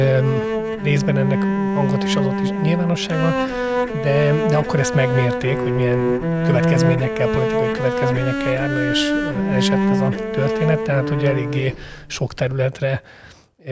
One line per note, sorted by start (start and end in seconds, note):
0.00 0.78 A3
0.78 3.10 G3
3.10 3.49 C4
3.49 3.87 B3
3.87 4.64 A3
4.64 5.42 B3
5.45 6.21 B2
6.21 6.98 E3
7.00 7.76 A3
7.76 8.15 B3
8.17 8.56 C#4
8.57 9.34 D4
9.34 10.12 G3
10.15 10.89 A3
10.89 11.67 D3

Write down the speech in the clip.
Részben ennek hangot is adott is a nyilvánosságban, de, de akkor ezt megmérték, hogy milyen következményekkel, politikai következményekkel járna, és elesett ez a történet, tehát hogy eléggé sok területre